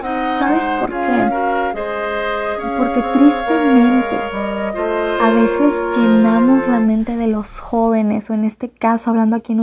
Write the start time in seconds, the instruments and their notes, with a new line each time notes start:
0.00 bassoon C4, clarinet D#4, oboe D#5, flute F#5
0.45 bassoon G#3, oboe C5
0.87 bassoon C#4, clarinet F4, oboe G#4, flute F5
1.30 clarinet F#4, oboe A#4
1.72 bassoon G#3, clarinet G#4, oboe C5, flute D#5
2.56 bassoon C#4, oboe C#5, flute F5
3.01 bassoon C4
3.45 bassoon A#3, clarinet A#4
3.86 bassoon G#3
4.31 bassoon G3, flute D#5
4.73 bassoon A3, clarinet F4, oboe C5
5.17 bassoon A#3, flute C#5
5.60 oboe A#4
6.01 bassoon F3, flute C5
6.46 oboe A4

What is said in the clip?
¿Sabes por qué? Porque tristemente a veces llenamos la mente de los jóvenes, o en este caso, hablando aquí en